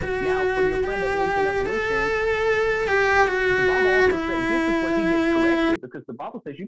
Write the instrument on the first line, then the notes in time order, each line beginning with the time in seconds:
cello
0.02 F#4
0.84 G4
1.66 A4
2.87 G4
3.27 F#4
4.10 E4